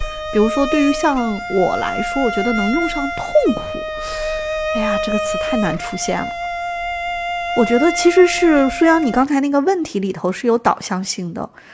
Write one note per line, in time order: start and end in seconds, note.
0.00 1.14 D#5
1.16 3.45 F5
3.45 5.76 D#5
5.77 9.24 F5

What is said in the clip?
比如说对于像我来说，我觉得能用上痛苦，哎呀，这个词太难出现了。我觉得其实是舒阳，你刚才那个问题里头是有导向性的。